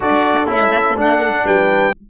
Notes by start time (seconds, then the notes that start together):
0.00 D4 F#4 A4 D5
0.47 C#4 E4 E5
0.96 D4 F#5
1.45 G3 B4 G5